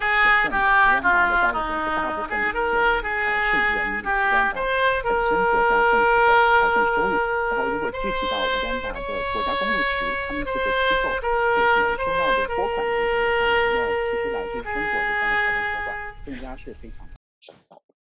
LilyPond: \new Staff \with { instrumentName = "oboe" } { \time 4/4 \tempo 4 = 119 gis'4 g'4 f'4 dis'4~ | dis'8 gis'8 ais'4 gis'2 | g'4 c''4 ais'2~ | ais'2.~ ais'8. c''16~ |
c''4.~ c''16 cis''2~ cis''16~ | cis''8. c''4. ais'4. c''16~ | c''8. ais'2.~ ais'16~ | ais'4 gis'2. | }